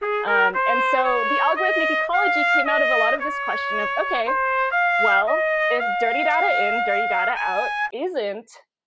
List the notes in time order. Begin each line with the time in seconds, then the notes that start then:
0.01 G#4
0.26 A#4
0.54 C5
1.04 C#5
1.56 D#5
2.12 F5
2.65 D#5
3.19 C#5
4.26 C5
4.71 F5
5.26 D#5
5.79 F5
7.35 G#5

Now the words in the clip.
Um, and so the algorithmic ecology came out of a lot of this question of okay, well, if dirty data in, dirty data out isn't